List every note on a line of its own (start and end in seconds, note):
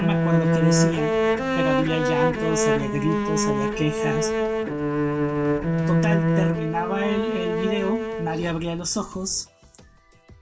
0.00 0.94 E3
0.95 1.38 A3
1.38 1.85 C4
1.87 2.34 B3
2.35 2.80 A3
2.80 3.72 G#3
3.72 4.66 A3
4.68 5.62 D3
5.62 6.54 E3
6.54 8.42 A3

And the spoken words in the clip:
me acuerdo qué decían, pero había llantos, había gritos, había quejas. Total, terminaba el video, nadie abría los ojos